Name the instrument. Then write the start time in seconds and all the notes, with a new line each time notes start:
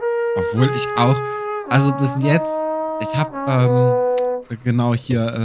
trombone
0.00 A#4
0.57 G#4
1.66 C#4
2.21 D#4
3.31 C#4
3.59 B3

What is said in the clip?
Obwohl ich auch, also bis jetzt, ich habe ähm, genau hier